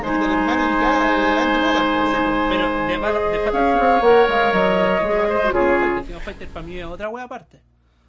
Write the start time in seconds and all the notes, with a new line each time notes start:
0.00 G#3 D#4 C5 G#5
3.00 G#4 D#5
3.52 C#4 C#5 F5
3.78 C4
4.00 A#3 A#4 F#5
4.28 G#3 F5
4.52 F#3 D#5
5.01 G#3 G#4
5.29 C5
5.43 F#4
5.51 C#3 F4 G#4 C#5